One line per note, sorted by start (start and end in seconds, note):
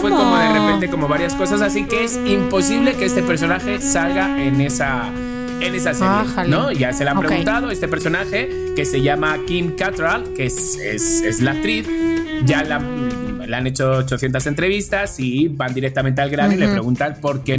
0.00 0.41 C#4
0.41 0.83 D#4
0.84 1.88 C#4
1.88 2.09 A#3
2.10 2.53 B3
2.55 2.94 C#4
2.94 3.36 B3
3.36 3.57 C#4
3.60 3.80 B3
3.80 4.65 C#4
4.66 6.87 B3
6.88 7.71 C#4
7.71 10.99 F#4
10.99 11.39 E4
11.39 11.81 D#4
11.86 12.25 E4
12.25 12.44 D#4
12.44 12.65 C#4
12.67 13.52 B3